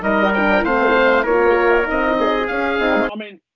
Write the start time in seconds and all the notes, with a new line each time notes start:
0.00 G3 D#4 A#4 D#5
0.33 D4 G5
0.63 A3 C4 C5 F5
1.23 A#3 F4 A#4 C#5
1.83 D#4 D#5
1.90 C4
2.19 G#4
2.47 C#4 F5
2.78 C4 D#4